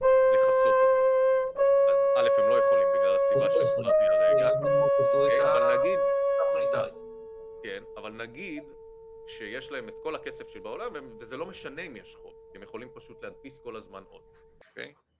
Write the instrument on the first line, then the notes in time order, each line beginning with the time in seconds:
horn
0.01 C5
1.55 C#5
3.85 D#5
4.62 C#5
6.92 A4